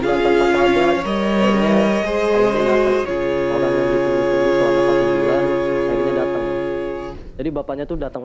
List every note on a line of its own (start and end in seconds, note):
0.00 1.04 C#4
0.00 1.02 F4
0.00 0.54 G#4
0.00 1.04 F5
0.54 2.05 C#5
1.03 2.02 G3
1.03 2.04 A#4
1.03 3.05 D#5
2.02 3.04 G#3
2.02 2.54 G#4
2.02 3.07 C5
2.54 3.05 F#4
3.05 7.15 C#3
3.05 7.14 F4
3.05 7.14 G#4
3.05 7.12 C#5